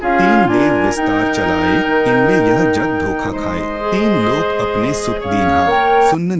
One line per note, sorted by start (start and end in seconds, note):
0.00 0.47 C#4
0.00 0.95 F4
0.00 0.47 G#4
0.00 0.47 F5
0.47 0.94 D4
0.47 3.31 A#4
0.47 0.94 G#5
0.95 3.79 D#4
0.95 1.87 D#4
0.95 3.32 G5
1.87 3.29 D#3
3.31 5.23 G#3
3.31 5.20 C5
3.31 5.21 D#5
3.80 5.67 G#4
5.20 5.66 C#4
5.20 6.14 C#5
5.20 5.69 F5
5.66 6.13 A#3
5.66 6.14 A#4
5.66 6.15 G5